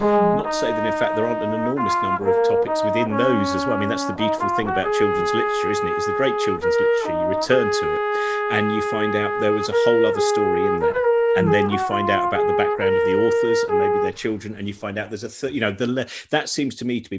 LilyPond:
\new Staff \with { instrumentName = "trombone" } { \time 4/4 \tempo 4 = 136 gis4 dis'2. | f'4 ais4 dis'4 cis'4~ | cis'4. dis'8 f'8 fis'8 gis'4~ | gis'2. ais'4 |
dis'4 gis'2.~ | gis'2 ais'4 gis'4~ | gis'8 ais'16 b'16 ais'4 gis'8 fis'8 f'4 | gis'4 ais'2 gis'4 | }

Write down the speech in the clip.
Mm. Not to say that, in fact, there aren't an enormous number of topics within those as well. I mean, that's the beautiful thing about children's literature, isn't it? Is the great children's literature. You return to it and you find out there was a whole other story in there and mm. then you find out about the background of the authors and maybe their children and you find out there's a th- you know the that seems to me to be